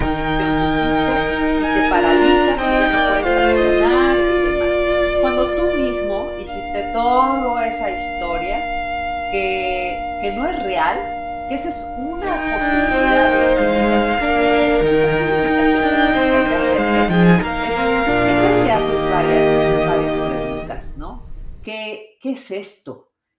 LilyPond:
<<
  \new Staff \with { instrumentName = "violin" } { \time 4/4 \tempo 4 = 93 g''2~ g''8 gis''8 ais''4 | g''4 f''8 dis''8 d''2~ | d''2 f''2~ | f''1~ |
f''2. g''4~ | g''4 f''2 g''4~ | g''2 f''8 g''16 gis''16 f''4~ | f''4 dis''2. | }
  \new Staff \with { instrumentName = "violin" } { \time 4/4 ais'1 | dis''8 d''8 c''4 ais'2~ | ais'1~ | ais'1~ |
ais'1 | c''2 ais'2~ | ais'4 c''4. gis'8 ais'4~ | ais'8 gis'8 g'2. | }
  \new Staff \with { instrumentName = "viola" } { \time 4/4 dis'2. f'4 | dis'4 f'2.~ | f'2 d'2~ | d'1~ |
d'2. dis'4~ | dis'2 d'4 dis'4~ | dis'2.~ dis'8 c'8 | d'4 ais2. | }
  \new Staff \with { instrumentName = "cello" } { \time 4/4 dis2 dis'4 d'4 | c'8 ais8 a4 ais2~ | ais1~ | ais1~ |
ais2. dis'8 d'8 | c'8 ais8 gis4 ais4 dis4 | dis'8 d'8 c'8 ais8 gis8 f8 ais4 | ais,4 dis2. | }
>>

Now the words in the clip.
proyección que hiciste y te paralizas y ya no puedes accionar y demás. Cuando tú mismo hiciste toda esa historia que, que no es real, que esa es una posibilidad de infinitas posibilidades. Entonces aquí la invitación que me gustaría hacerte es, ¿qué tal si haces varias, varias preguntas, no? ¿qué, es esto?